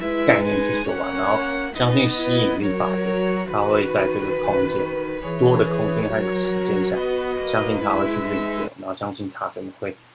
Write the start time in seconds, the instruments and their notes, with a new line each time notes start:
0.00 cello G#3, viola E4, violin B4 E5
0.44 viola D#4, violin G#5
0.84 cello A#3, viola C#4, violin C#5 F#5
1.74 cello B3, viola D#4, violin B4 D#5
2.17 viola E4
2.59 cello F#3, viola F#4, violin A#4 C#5
3.47 cello D#3, violin B4
5.21 cello E3, viola G#4, violin C#5
6.08 cello F#3, viola F#4, violin A#4
6.93 cello B3, violin B4 D#5
7.39 cello A#3
7.79 cello G#3, viola E4, violin E5
8.25 viola D#4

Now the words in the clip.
概念去说吧，然后相信吸引力法则，它会在这个空间多的空间和时间下，相信它会去运作，然后相信它真的会